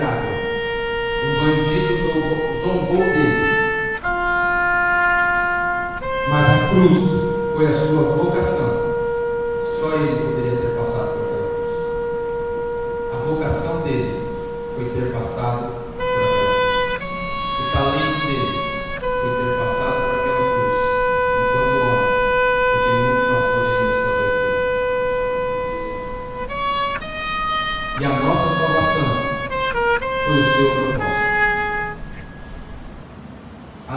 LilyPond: \new Staff \with { instrumentName = "oboe" } { \time 4/4 \tempo 4 = 60 ais'2. a'4 | f'2 c''4 ais'4~ | ais'1~ | ais'1 |
b'4 cis''2 b'4~ | b'1~ | b'2~ b'8 cis''8 dis''4 | cis''4. c''16 ais'16 c''4 gis'4 | }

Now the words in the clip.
água. Um bandido zombou dele. Mas a cruz foi a sua vocação. Só ele poderia ter passado por aquela cruz. A vocação dele foi ter passado por aquela cruz. O talento dele foi ter passado por aquela cruz, enquanto homem, porque nenhum de nós poderíamos fazer aquilo. E a nossa salvação foi o seu propósito. A